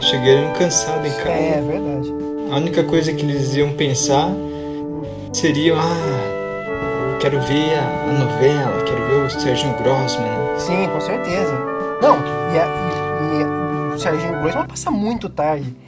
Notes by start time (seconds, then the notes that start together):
0.00 B3 D4 B4 G5
0.67 C#4 E4 A4
1.31 D4 F#5
2.68 D3
4.00 D4
4.98 C#4
5.30 B3 B4
5.65 A3
5.99 G3 E5
6.64 A3 C#4 A4
7.00 G3
7.31 F#3 D4 F#5
7.64 E3
8.02 D3
8.65 A3 C#4 E5
9.31 D4 F#5
9.66 C#4
9.96 B3
10.03 B4
10.35 A3
10.66 G3 E5
11.33 A3 C#4 A4
11.66 D5
11.98 D3 F#4
13.32 D4
13.99 C#4 E4 E5
14.32 F#5